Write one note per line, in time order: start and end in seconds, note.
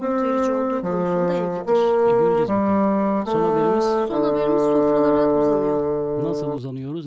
0.00 0.82 C4
0.82 1.64 F3
1.66 2.47 A#3
2.47 3.25 G3
3.25 4.07 A3
4.10 6.56 D3